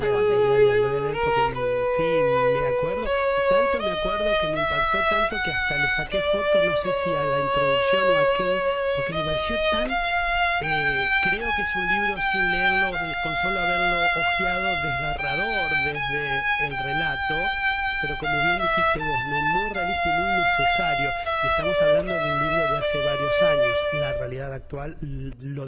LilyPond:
\new Staff \with { instrumentName = "violin" } { \time 4/4 \tempo 4 = 79 gis'4. ais'8 b'2 | cis''4 dis''4 e''4 fis''4 | d''4 cis''2. | dis''4 f''4 g''4 gis''4 |
g''4 f''2. | g''4 gis''4 g''2 | f''8 e''8 a''4 f''2 | e''8 d''8 e''4 d''2 | }